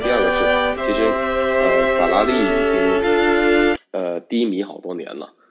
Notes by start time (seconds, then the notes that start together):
0.00 B3 G4 D5 G5
0.75 C4 C5 E5
2.27 C#4 A4
3.00 D4 F4 F5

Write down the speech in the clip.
第二个是。其实，呃，法拉利已经呃低迷好多年了。